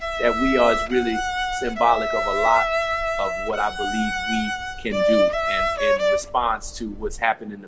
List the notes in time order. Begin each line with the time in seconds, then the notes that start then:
0.00 E5
0.91 F#5
1.75 E5
3.52 F#5
4.91 D5
5.32 E5
5.77 C#5
5.99 D5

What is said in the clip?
That we are is really symbolic of a lot of what I believe we can do and in response to what's happened in the